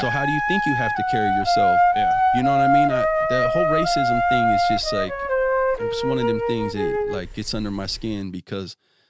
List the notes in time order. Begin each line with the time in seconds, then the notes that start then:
0.00 G#5
0.95 F#5
1.44 F5
1.92 F#5
2.42 F5
2.89 D#5
3.83 F5
4.82 D#5
5.07 C#5
5.28 C5
5.78 A#4
6.74 G#4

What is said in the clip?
So how do you think you have to carry yourself? Yeah. You know what I mean? I, the whole racism thing is just like it's one of them things that like gets under my skin because